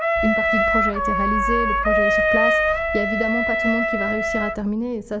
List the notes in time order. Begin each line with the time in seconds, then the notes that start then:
0.00 E5
0.94 C#5
1.84 D#5
2.74 E5